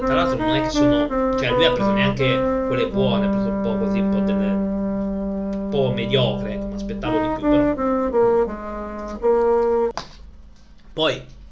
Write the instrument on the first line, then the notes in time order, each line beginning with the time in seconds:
bassoon
0.00 C4
0.38 D#4
0.73 D4
1.08 C4
1.47 B3
1.77 G3
2.18 C4
2.89 G3
7.04 D#4
7.41 D4
7.76 C4
8.11 A#3
8.46 G#3
9.21 A#3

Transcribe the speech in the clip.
Tra l'altro, non è che sono. Cioè, lui ha preso neanche quelle buone, ha preso un po' così, un po' delle un po' mediocre, ecco, mi aspettavo di più, però. Mm. Poi,